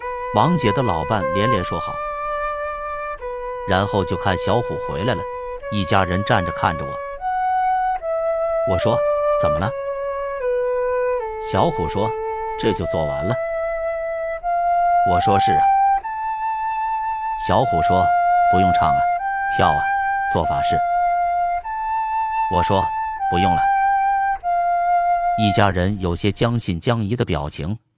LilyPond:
\new Staff \with { instrumentName = "flute" } { \time 4/4 \tempo 4 = 75 b'4. c''8 d''2 | b'2. cis''4~ | cis''4 fis''4 e''4 d''4 | cis''4 b'4 a'2 |
e''2 f''4 g''4 | a''2 f''2 | g''4. f''4. a''4~ | a''4 g''4. f''4. | }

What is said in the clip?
王姐的老伴连连说好。然后就看小虎回来了，一家人站着看着我。我说：“怎么了？”小虎说：“这就做完了。”我说是啊。小虎说不用唱啊，跳啊，做法事。我说不用了。一家人有些将信将疑的表情，